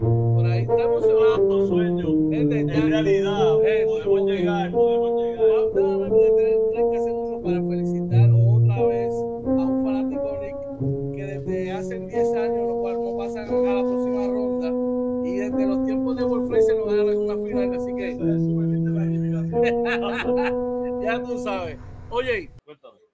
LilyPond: \new Staff \with { instrumentName = "tuba" } { \time 4/4 \tempo 4 = 89 ais,4 ais8 a8 g8 f8 dis8 d8 | dis8 g8 a4 g8 f8 ais4 | a8 g8 a4 ais4 f4 | ais,4 ais4 c'4 cis'4 |
cis4 fis4 ais2 | b2. c'4 | b8 a8 gis4 b4 e4~ | e4 ais4 b2 | }